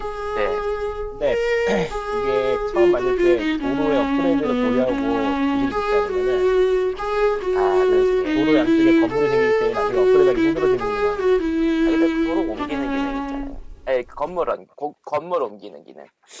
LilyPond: \new Staff \with { instrumentName = "viola" } { \time 4/4 \tempo 4 = 142 gis'2. ais'4~ | ais'8 gis'2 f'8 fis'8 f'8 | dis'8 cis'2 b4 cis'8~ | cis'4. gis'4 fis'4.~ |
fis'8 gis'4 fis'2 dis'8~ | dis'8 e'4 a'4. gis'8 fis'8~ | fis'8 e'8 fis'8 gis'4 fis'8 e'4~ | e'4.~ e'16 d'16 cis'2 | }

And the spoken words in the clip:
네. 근데, 이게 처음 만들 때 도로의 업그레이드를 고려하고 도시를 짓지 않으면은, 아, 그 나중에. 도로 양쪽에 건물이 생기기 때문에 나중에 업그레이드 하기 힘들어지는 일이 많아요. 아, 근데 도로 옮기는 기능 있잖아요. 에, 건물은, 고- 건물 옮기는 기능.